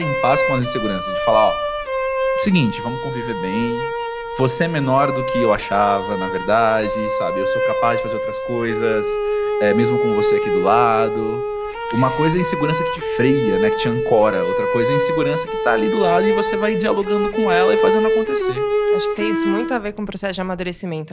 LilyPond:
\new Staff \with { instrumentName = "violin" } { \time 4/4 \tempo 4 = 97 c''4 d''2 c''4 | ais'1 | c''4 ais'2 c''4~ | c''2 gis'2~ |
gis'2. ais'4 | b'4 a'2 b'4~ | b'4 a'2~ a'8 gis'8 | a'4. gis'16 fis'16 gis'4 e'4 | }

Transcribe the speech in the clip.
em paz com as inseguranças, de falar, ó, seguinte, vamos conviver bem. Você é menor do que eu achava, na verdade, sabe? Eu sou capaz de fazer outras coisas, é, mesmo com você aqui do lado. Uma coisa é a insegurança que te freia, né? Que te ancora. Outra coisa é a insegurança que tá ali do lado e você vai dialogando com ela e fazendo acontecer. Acho que tem isso muito a ver com o processo de amadurecimento,